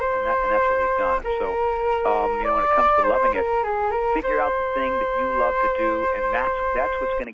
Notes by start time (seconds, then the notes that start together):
0.00 C5
1.24 A#4
2.44 D5
3.03 C5
3.33 A#4
3.63 G#4
3.90 A#4
4.23 C5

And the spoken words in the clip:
And that, and that's what we've done. And so, um, you know, when it comes to loving it, figure out the thing that you love to do, and that's that's what's going to